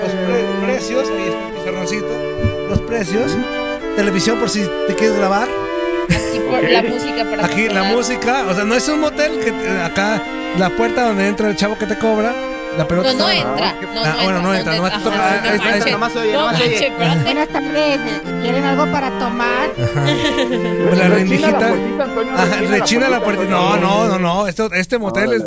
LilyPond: <<
  \new Staff \with { instrumentName = "violin" } { \time 4/4 \tempo 4 = 79 d''4 cis''4 d''2 | g''4 e''4 d''8 c''8 d''4 | c''4 f''2 e''4 | f''2. g''4~ |
g''4 f''2 g''4~ | g''2 f''4 g''4 | f''4 dis''4 d''4 c''4 | ais'4 f''4 d''4 c''4 | }
  \new Staff \with { instrumentName = "violin" } { \time 4/4 a'1 | g'8 d''8 e'4 a'4 b'4 | a'2 g'2 | a'4 ais'2. |
c''2 ais'2~ | ais'1 | a'4 ais'8 c''8 d''16 ais'8. a'4 | g'4 c''4 ais'2 | }
  \new Staff \with { instrumentName = "viola" } { \time 4/4 fis'4 e'4 fis'2 | d'4 a'8 g'8 fis'4 g'8 f'8 | e'4 d'2 c'4~ | c'4 d'8 dis'8 f'8 d'8 dis'4~ |
dis'2 d'4 dis'4~ | dis'2 d'4 dis'8 d'8 | c'4 g'4 f'4. dis'8 | d'4 c'4 d'8 dis'8 f'4 | }
  \new Staff \with { instrumentName = "cello" } { \time 4/4 fis8 g8 a4 d2 | b4 cis'4 d'4 e'4 | a4 d'4 b4 c'4 | a4 ais8 c'8 d'8 ais8 dis'8 d'8 |
c'8 ais8 gis4 ais4 dis4~ | dis2 ais4 dis4 | f4 g8 a8 ais4 f4 | g4 a4 ais4 f4 | }
>>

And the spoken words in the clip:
los pre- precios. Ahí está el pizarroncito. Los precios. Televisión por si te quieres grabar. Aquí por la música para Aquí la música. O sea, no es un motel que te- acá la puerta donde entra el chavo que te cobra. La pelota No, no entra. No, Ah, no bueno, no entra. entra, nomás te ¿Dónde- toca- Ajá, ahí no manches. Nomás se oye, No nomás se oye. Buenas tardes, ¿quieren algo para tomar? Pues la Rechina la rendijita. puertita, Antonio. Rechina la puertita. No, no, no, no. Este, este motel Órale.